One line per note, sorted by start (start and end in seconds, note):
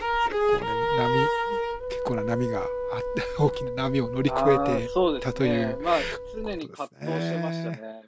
0.00 0.30 A#4
0.32 0.61 G#4
0.61 1.79 A#4
1.79 6.59 B4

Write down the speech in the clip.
こうね、波、結構な波があって、 大きな波を乗り越えて、たといね。うまあ、常に葛藤してましたね。